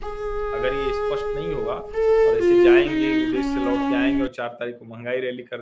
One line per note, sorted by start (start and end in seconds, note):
0.02 1.92 G#4
1.93 2.39 A4
2.39 2.85 F4
2.85 3.33 D#4
3.34 4.27 C#4